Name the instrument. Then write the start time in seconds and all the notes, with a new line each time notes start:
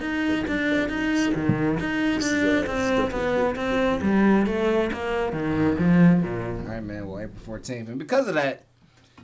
cello
0.00 D#4
0.47 D4
0.88 D#4
1.34 D#3
1.80 D#4
2.20 D4
2.66 C4
3.11 B3
3.56 C4
4.02 G3
4.46 A3
4.92 A#3
5.32 D#3
5.78 F3
6.22 A#2